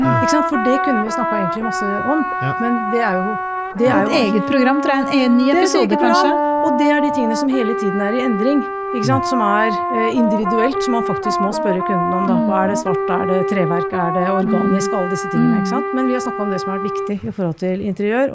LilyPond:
\new Staff \with { instrumentName = "trombone" } { \time 4/4 \tempo 4 = 112 e'4 fis'4 e'4 fis'4~ | fis'2. cis'4~ | cis'2. d'4~ | d'2 g'2~ |
g'4 f'2 dis'8 f'8 | g'4 f'8 dis'8 f'4 dis'4 | g'2 fis'4 g'4~ | g'1 | }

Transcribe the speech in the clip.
Ikke sant? For det kunne vi snakka egentlig masse om. Ja. Men det er jo det Et er jo eget program, tror jeg. En en ny et episode, program, kanskje. Og det er de tingene som hele tiden er i endring. Ikke sant? Som er eh, individuelt, som man faktisk må spørre kunden om. Da. Hva Er det svart, er det treverk, er det organisk? Alle disse tingene. ikke sant? Men vi har snakka om det som har vært viktig i forhold til interiør,